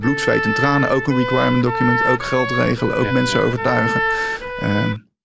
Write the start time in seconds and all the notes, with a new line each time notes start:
0.02 A4
1.09 B4
1.66 A4
2.19 C#5
2.77 B4
3.56 A4
4.40 B4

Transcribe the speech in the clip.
Bloed, zweet en tranen. Ook een requirement document. Ook geld regelen. Ook Ja, mensen ja, overtuigen. Ehm,